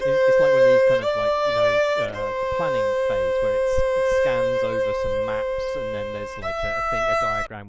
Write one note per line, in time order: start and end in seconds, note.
0.00 1.01 C5
1.01 2.08 D5
2.13 6.41 C5
6.41 7.47 E5